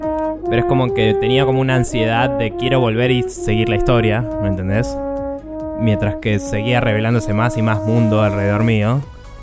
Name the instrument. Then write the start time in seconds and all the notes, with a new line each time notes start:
horn
0.00 D#4
0.42 F4
0.83 G4
1.67 F4
1.90 D#4
2.09 C#4
2.49 F4
2.91 F#4
3.36 F4
4.17 D#4
4.58 C#4
5.40 D#4
6.28 C#4
7.07 D#4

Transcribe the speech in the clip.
Pero es como que tenía como una ansiedad de quiero volver y seguir la historia, ¿me entendés? Mientras que seguía revelándose más y más mundo alrededor mío.